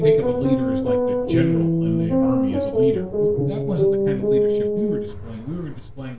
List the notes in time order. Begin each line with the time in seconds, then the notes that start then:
0.00 A3
0.22 B3
0.43 C4
0.85 B3
1.29 E3
2.09 C4
2.53 C#4
2.73 A3
2.93 F#3
3.12 G#3
3.37 C#3
3.77 G3
4.21 G#3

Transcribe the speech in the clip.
think of a leader as like the general in the army as a leader. That wasn't the kind of leadership we were displaying. We were displaying